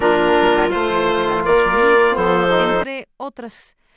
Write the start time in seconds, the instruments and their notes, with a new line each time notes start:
0.00 bassoon A#3, trombone D4, clarinet F4, oboe A#4
0.69 bassoon A3, trombone F4, oboe C5
1.43 bassoon A#3, clarinet A#4, oboe D5
2.15 bassoon F3, clarinet A4, oboe C5
2.50 trombone D#4